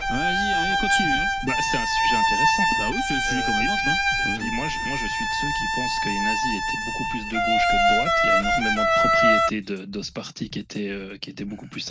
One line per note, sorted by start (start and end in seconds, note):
0.00 1.46 G5
1.46 2.91 A5
2.91 4.38 G5
4.40 7.32 A5
7.33 8.05 F5
8.05 8.42 E5
8.42 8.60 F5
8.60 8.76 G5
8.76 9.49 E5